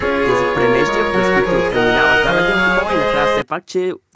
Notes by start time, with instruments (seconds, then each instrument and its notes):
0.00 bassoon C#4, cello F4, violin G#4, oboe C#5
0.27 bassoon B3
0.55 bassoon A#3, violin A#4
0.86 bassoon G#3
1.12 bassoon F#3, cello F#4
1.44 bassoon F3, cello G#4
1.70 bassoon D#3, cello A#4, violin D#5, oboe F#5
2.26 bassoon F3, cello G#4, oboe F5
2.53 bassoon F#3, violin C#5
2.87 bassoon G#3, violin C5, oboe D#5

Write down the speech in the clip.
тези премеждия, през които преминава заради алкохола и накрая все пак, че